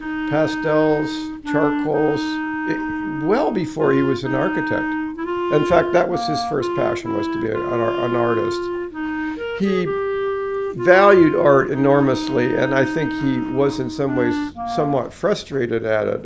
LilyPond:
\new Staff \with { instrumentName = "clarinet" } { \time 4/4 \tempo 4 = 128 dis'2. d'4 | dis'1 | f'4 dis'2 e'16 f'8.~ | f'4 ais4 f'4 e'4 |
f'2. dis'4 | ais'8 gis'8 g'2 f'4~ | f'4 dis'2.~ | dis'2 d'4 ais4 | }